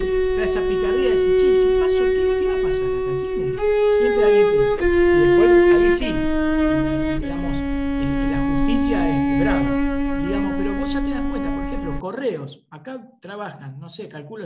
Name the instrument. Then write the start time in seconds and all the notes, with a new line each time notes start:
viola
0.00 F#4
3.58 G#4
4.80 F4
6.00 D#4
7.21 C#4